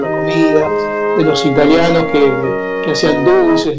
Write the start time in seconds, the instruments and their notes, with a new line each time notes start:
0.00 tuba D#3, trombone D#4, horn G4, trumpet D#5
0.61 tuba G#3, horn G#4, trumpet C5
1.21 trombone C#4, tuba C#4, trumpet F5
1.55 tuba C4
1.83 tuba A#3, horn A#4
2.13 tuba G#3
2.42 tuba F#3, trumpet D#5
3.02 tuba B3, trombone D#4, horn F#4
3.37 horn G#4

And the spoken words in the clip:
la comida, de los italianos que, que, hacían dulces,